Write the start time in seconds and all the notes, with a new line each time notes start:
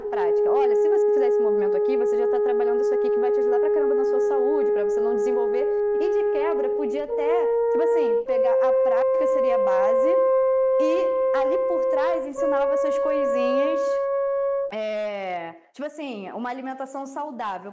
0.00 G#4
7.07 A#4
8.26 C5
12.35 C#5